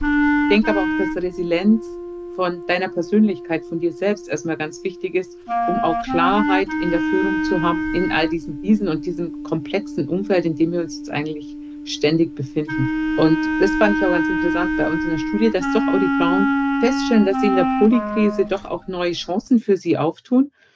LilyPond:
\new Staff \with { instrumentName = "clarinet" } { \time 4/4 \tempo 4 = 104 d'4 dis'4 f'2~ | f'1~ | f'4. ais4 c'8 d'8 dis'8~ | dis'2~ dis'8 d'4.~ |
d'1~ | d'2 dis'2~ | dis'2. cis'4~ | cis'2 c'4 gis4 | }